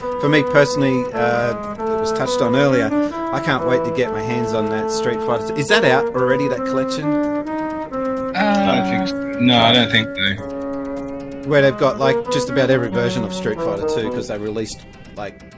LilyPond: \new Staff \with { instrumentName = "bassoon" } { \time 4/4 \tempo 4 = 135 b2~ b8 a8 gis4 | a4 b4 cis'8 d'8 e'4 | e4 a2.~ | a8. ais4 b4 c'4 d'16~ |
d'8. dis'4 c'4 cis'4~ cis'16~ | cis'2.~ cis'16 cis8.~ | cis2 gis4 ais8 b8 | cis'8 cis8 fis4. e8 dis8 b,8 | }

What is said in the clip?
for me personally, uh, it was touched on earlier. I can't wait to get my hands on that Street Fighter. Is that out already? That collection I don't think. So. No, I don't think so. where they've got like just about every version of Street Fighter 2 because they released like